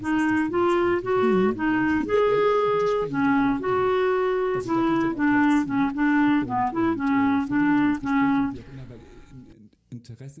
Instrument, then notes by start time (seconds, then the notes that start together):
clarinet
0.00 D#4
0.50 F4
1.02 F#4
1.55 D#4
2.05 G#4
3.08 C#4
3.59 F#4
4.65 E4
5.15 D4
5.65 C#4
5.94 D4
6.45 B3
6.72 E4
6.95 C#4
7.46 D4
8.00 C#4